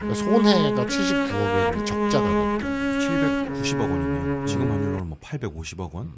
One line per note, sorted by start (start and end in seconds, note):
0.01 0.88 G#3
0.88 1.29 C#4
1.29 1.73 A#3
1.73 2.60 G#3
2.61 3.47 C#4
3.47 4.99 C#3